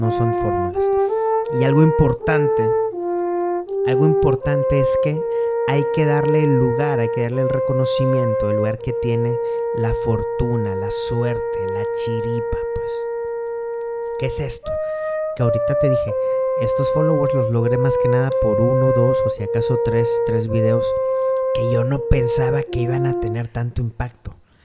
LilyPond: \new Staff \with { instrumentName = "horn" } { \time 4/4 \tempo 4 = 82 f'4 g'8 a'8 ais'4 a'4 | f'4 g'4 c''4 ais'4~ | ais'2 c''2 | ais'1~ |
ais'1 | dis''4 d''4 c''2 | b'4 c''4. ais'4. | c''2 ais'4 f'4 | }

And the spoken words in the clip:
no son fórmulas. Y algo importante, algo importante es que hay que darle el lugar, hay que darle el reconocimiento, el lugar que tiene la fortuna, la suerte, la chiripa, pues. ¿Qué es esto? Que ahorita te dije, estos followers los logré más que nada por uno, dos o si acaso tres, tres videos que yo no pensaba que iban a tener tanto impacto.